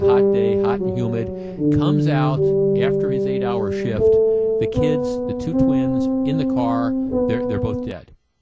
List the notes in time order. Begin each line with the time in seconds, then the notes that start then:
0.00 G3
0.79 F#3
1.57 D3
2.35 G3
3.97 A3
4.74 B3
5.52 C4
7.11 B3